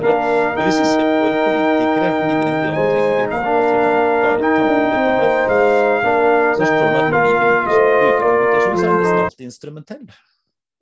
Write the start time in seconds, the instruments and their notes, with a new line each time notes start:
0.00 tuba A#3, trombone D4, horn A#4, trumpet F5
0.55 trombone D#4, tuba D#4, trumpet G5
2.19 tuba D#3
2.72 tuba G#3, horn C5, trumpet G#5
3.30 tuba A#3, horn A#4, trumpet F5
3.44 trombone D4
4.37 tuba D#4, trombone D#4, trumpet G5
4.67 tuba D4
4.94 tuba C4, horn C5
5.19 tuba A#3
5.47 tuba G#3, trumpet F5
6.03 tuba A#3, trombone D4, horn A#4
6.56 tuba D#3, trombone D#4, trumpet G5
7.11 tuba A#3, trombone F4, trumpet F5
7.66 tuba A3, horn C5, trumpet D#5
8.20 tuba A#3, horn A#4, trumpet D5
8.72 tuba F3, horn A4, trumpet C5
9.03 trombone D#4